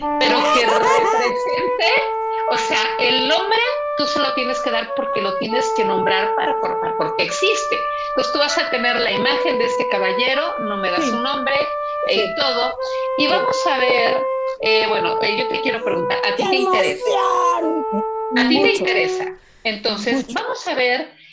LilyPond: \new Staff \with { instrumentName = "saxophone" } { \time 4/4 \tempo 4 = 99 d'4 a'4 b'4 a'4~ | a'2 d''2 | cis''4 a'2. | d''2 e''4 b'4~ |
b'4 d''2. | e''4 c''2. | a'2 b'4 fis'4 | b'4 a'4. g'8 fis'4 | }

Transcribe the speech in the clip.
pero que represente, o sea, el nombre tú se lo tienes que dar porque lo tienes que nombrar para formar, porque existe. Entonces tú vas a tener la imagen de este caballero, no me das Sí. su nombre eh, y todo, y vamos a ver, eh, bueno, eh, yo te quiero preguntar, ¿a ti ¡Qué te interesa? A ti te interesa. Entonces, Mucho. vamos a ver,